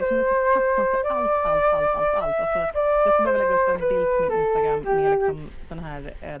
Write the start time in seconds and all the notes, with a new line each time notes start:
0.00 C5
1.03 D5
2.20 E5
2.74 D5
3.25 C5
3.79 B4
4.29 A4
4.84 G4